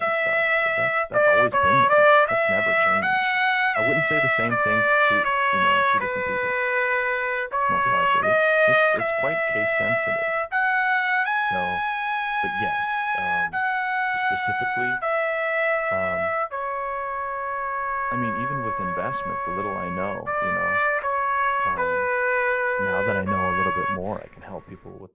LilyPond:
\new Staff \with { instrumentName = "trumpet" } { \time 4/4 \tempo 4 = 80 e''4. d''8 cis''8 d''8 e''4 | fis''4 e''4 d''4 cis''4 | b'2 cis''4 dis''4 | e''2 fis''4 gis''4~ |
gis''2 fis''2 | e''2 cis''2~ | cis''2. d''4 | cis''4 b'2 cis''4 | }